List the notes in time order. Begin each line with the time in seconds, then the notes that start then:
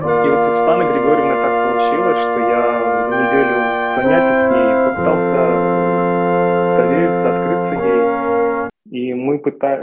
0.00 A#3 F4 D5
0.06 F5
3.10 G5
4.01 C4 E4 C5
4.49 F5
4.94 F3 C4 A4
7.75 A#3 C#4 A#4